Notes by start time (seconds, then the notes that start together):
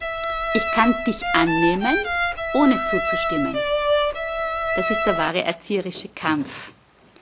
0.01 E5
1.21 F5
1.46 A5
1.80 G5
2.04 F5
2.36 E5
3.53 D5
4.14 E5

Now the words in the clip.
Ich kann dich annehmen, ohne zuzustimmen. Das ist der wahre erzieherische Kampf.